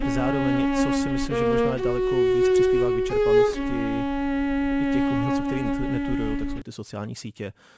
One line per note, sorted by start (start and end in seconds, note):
0.00 1.30 C#4
1.30 1.74 A#3
1.78 3.09 F#4
3.09 3.53 G#4
3.53 6.62 C#4